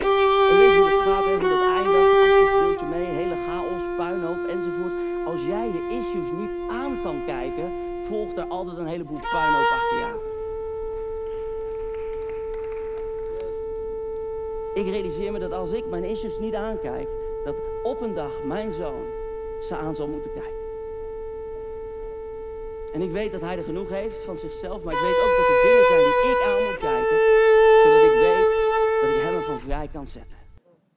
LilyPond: \new Staff \with { instrumentName = "violin" } { \time 4/4 \tempo 4 = 65 g'4. fis'8 g'4 f'4~ | f'1~ | f'2 ais'4 a'4~ | a'1~ |
a'1~ | a'1~ | a'2. b'4~ | b'4 a'2. | }